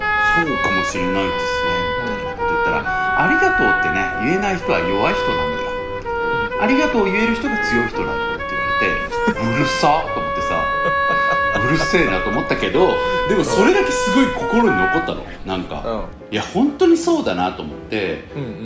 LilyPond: \new Staff \with { instrumentName = "oboe" } { \time 4/4 \tempo 4 = 127 gis'4 cis''4 b'2~ | b'4 ais'4 fis'2~ | fis'4.~ fis'16 b'2~ b'16~ | b'8. ais'4 b'4 ais'4 gis'16~ |
gis'8. ais'4 cis''4. ais'8 c''16~ | c''4~ c''16 cis''2~ cis''8.~ | cis''2. b'4~ | b'8 ais'8 b'4. ais'8 fis'4 | }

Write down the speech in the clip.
そうかもしれないですねみたいなこと言ったら、ありがとうってね言えない人は弱い人なんだよありがとうを言える人が強い人なのって言われてうるさと思ってさうるせえなと思ったけどでもそれだけすごい心に残ったの。なんか、いや本当にそうだなと思って、うんうん。